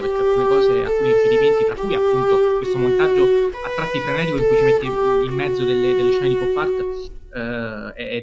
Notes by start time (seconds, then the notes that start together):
0.00 G4
0.85 A4
1.76 G4
2.62 F#4
3.53 B4
4.38 A4
4.83 G4
5.28 F#4